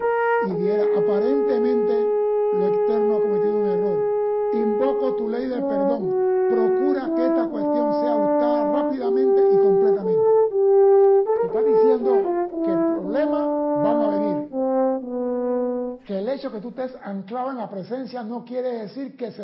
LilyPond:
\new Staff \with { instrumentName = "horn" } { \time 4/4 \tempo 4 = 120 ais'4 gis'2.~ | gis'1~ | gis'2. cis'4 | fis'2 e'4 d'4~ |
d'2 g'2 | a'4 g'4. a'16 ais'16 a'4 | g'8 f'8 e'4 d'2~ | d'4 c'4 b2 | }